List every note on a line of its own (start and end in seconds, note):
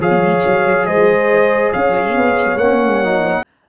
0.00 0.43 F3
0.00 2.57 G#4
0.00 0.86 C#5
0.00 0.86 F5
0.45 0.86 F#3
0.86 1.72 G#3
0.86 1.72 C5
0.86 1.71 D#5
1.72 2.16 C#4
1.72 3.43 C#5
1.72 2.58 F5
2.16 2.57 B3
2.57 3.42 A#3
2.57 3.03 C#4
2.57 3.43 F#5
3.03 3.43 D#4